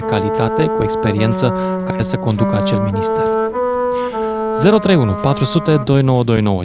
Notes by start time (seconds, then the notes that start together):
0.00 A3
1.15 F#3
2.36 G3
2.91 A3
3.52 B3
4.11 A3
4.68 G#3